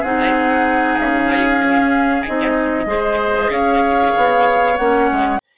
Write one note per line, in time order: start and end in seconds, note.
0.00 0.98 C4
0.00 1.62 D#4
0.00 2.84 G#4
0.00 0.97 F#5
0.97 2.24 C#4
0.97 2.24 F5
1.62 2.25 C#4
2.25 2.85 C4
2.25 2.86 D#4
2.25 3.50 D#5
2.85 3.48 G#3
2.85 4.76 G#4
2.85 3.51 C5
3.49 4.12 C#4
3.49 5.39 C#5
3.49 4.76 F5
4.16 4.78 B3
4.76 5.10 A#3
4.76 5.39 C#4
4.76 5.39 F#5
5.11 5.39 G#3